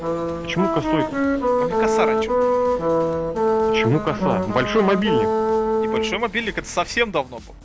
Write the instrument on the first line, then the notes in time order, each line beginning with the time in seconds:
bassoon
0.00 E3
0.55 E4
0.82 D#4
1.10 C#4
1.40 B3
1.69 A3
2.26 B3
2.78 E3
3.34 A3
3.92 G#3
4.19 F#3
4.47 G#3
5.04 A3